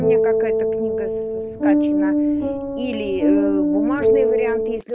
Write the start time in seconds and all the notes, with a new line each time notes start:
0.00 A3
1.60 D4
2.40 C#4
3.19 D4
3.99 A3